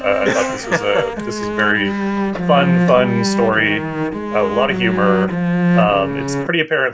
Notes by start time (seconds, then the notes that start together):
0.00 C4
0.59 A#3
1.17 G#3
1.75 G3
2.37 F3
2.93 G3
3.56 D#3
4.12 G#3
4.68 F#3
5.31 F3
5.88 C#3